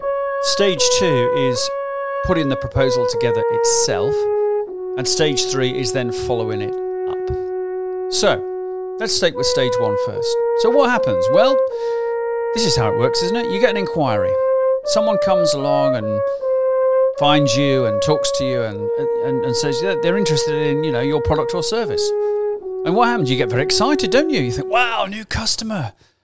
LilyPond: \new Staff \with { instrumentName = "horn" } { \time 4/4 \tempo 4 = 77 cis''4 b'4 cis''4. b'8 | ais'4 gis'4 fis'2~ | fis'1 | b'4 ais'4 c''4 ais'4~ |
ais'2 c''4 d''4 | dis''8 cis''8 c''4 cis''2 | ais'1 | gis'4 fis'2. | }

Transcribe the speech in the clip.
Stage two is putting the proposal together itself. And stage three is then following it up. So let's start with stage one first. So, what happens? Well, this is how it works, isn't it? You get an inquiry. Someone comes along and finds you and talks to you and, and, and says yeah, they're interested in you know your product or service. And what happens? You get very excited, don't you? You think, wow, new customer.